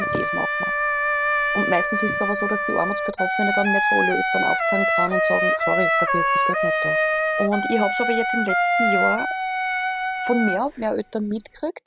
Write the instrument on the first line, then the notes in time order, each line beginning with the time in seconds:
trumpet
0.00 D5
3.17 F#5
3.64 G#5
4.11 F#5
4.59 E5
5.10 D#5
5.59 E5
6.07 C#5
6.53 D#5
7.51 F#5
8.48 F5
9.17 F#5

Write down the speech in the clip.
und das machen wir. Und meistens ist es aber so, dass die Armutsbetroffenen dann nicht für alle Eltern aufzeigen dran und sagen, sorry, dafür ist das Geld nicht da. Und ich habe es aber jetzt im letzten Jahr von mehr und mehr Eltern mitkriegt,